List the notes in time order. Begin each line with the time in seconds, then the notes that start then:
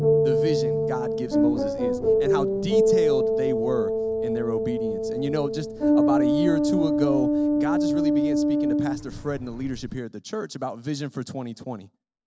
0.00 A3
1.31 D4
1.56 C#4
1.78 B3
2.03 A3
2.24 G3
2.69 A3
5.80 D4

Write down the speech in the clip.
the vision God gives Moses is and how detailed they were in their obedience. And you know, just about a year or two ago, God just really began speaking to Pastor Fred and the leadership here at the church about vision for 2020